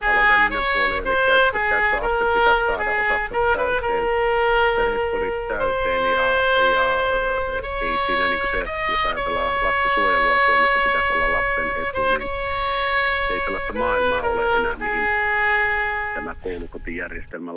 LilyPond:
\new Staff \with { instrumentName = "oboe" } { \time 4/4 \tempo 4 = 118 gis'4 cis''4 c''4 gis'4 | ais'4. gis'4 ais'8 b'8 ais'8~ | ais'2. c''4~ | c''2. cis''4~ |
cis''4 dis''4 cis''2~ | cis''2.~ cis''8 c''8 | cis''2. b'4 | ais'4 gis'2. | }